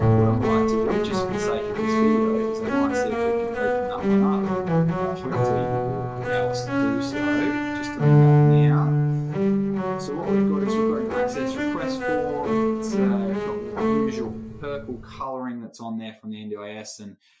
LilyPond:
\new Staff \with { instrumentName = "double bass" } { \time 4/4 \tempo 4 = 135 a,4 a4 gis8 fis8 gis4 | a2 cis'8 b8 ais4 | b4 g4 fis8 e8 fis4 | b,2 b4 cis'4 |
d'2 d2~ | d4 g4 fis4 g4 | a4 b8 c'8 d'8 c'8 b4 | a4 g4 gis4 a4 | }